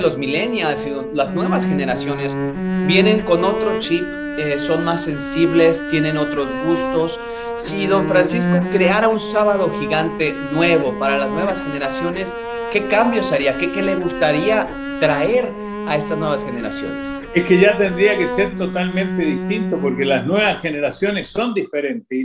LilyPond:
\new Staff \with { instrumentName = "cello" } { \time 4/4 \tempo 4 = 94 a2 fis4 cis4 | fis4 a4 d'2 | cis'4 d'4 c'4 ais4 | dis4 f8 fis8 gis2 |
cis'4 gis4 cis'8 c'8 ais4 | c'4 cis'4 c'4 cis'4 | gis2 cis'4 ais4 | b4 fis2. | }